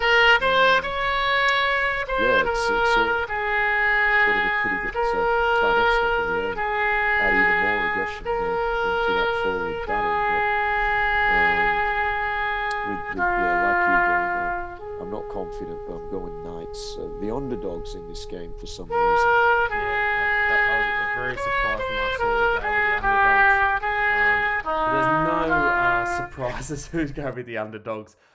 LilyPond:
\new Staff \with { instrumentName = "oboe" } { \time 4/4 \tempo 4 = 73 ais'8 c''8 cis''4. c''8 ais'4 | gis'2 ais'2 | gis'2 ais'2 | gis'1 |
f'2 gis'2~ | gis'2. ais'4 | gis'2 cis''8 c''8 ais'8 gis'8 | g'4 gis'4 dis'4 f'4 | }